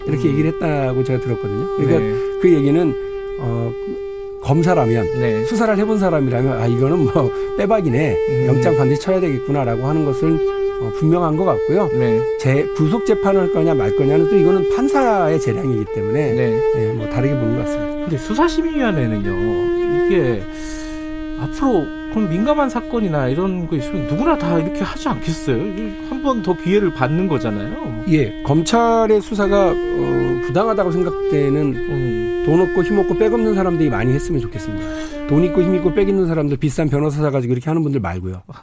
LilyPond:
\new Staff \with { instrumentName = "viola" } { \time 4/4 \tempo 4 = 53 g'1 | a'4 g'2 a'4 | g'2 a'4 g'4~ | g'2 a'4 d'4 |
dis'4 f'4 dis'2~ | dis'4 d'4 dis'2~ | dis'2 f'4 g'4 | f'2~ f'8 dis'8 d'4 | }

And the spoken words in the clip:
이렇게 음. 얘기를 했다고 제가 들었거든요. 그러니까 네. 그 얘기는 어그 검사라면 네. 수사를 해본 사람이라면 아 이거는 뭐 빼박이네 음. 영장 반드시 쳐야 되겠구나라고 하는 것을 어, 분명한 것 같고요. 네. 제 구속 재판을 할 거냐 말 거냐는 또 이거는 판사의 재량이기 때문에 네. 예, 뭐 다르게 보는 것 같습니다. 근데 수사심의위원회는요 이게 앞으로 그럼 민감한 사건이나 이런 거 있으면 누구나 다 이렇게 하지 않겠어요? 한 번 더 기회를 받는 거잖아요. 예, 검찰의 수사가 어, 부당하다고 생각되는 음. 돈 없고 힘 없고 빽 없는 사람들이 많이 했으면 좋겠습니다. 돈 있고 힘 있고 빽 있는 사람들 비싼 변호사 사가지고 이렇게 하는 분들 말고요.